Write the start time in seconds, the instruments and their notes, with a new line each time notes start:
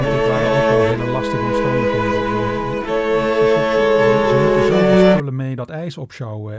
0.00 cello A3, viola E4, violin A4 C#5
0.94 cello G#3, violin B4
1.00 violin B4
2.84 cello A3, violin A4 C#5
3.78 cello G#3
4.25 viola F#4
4.71 cello F#3, violin D5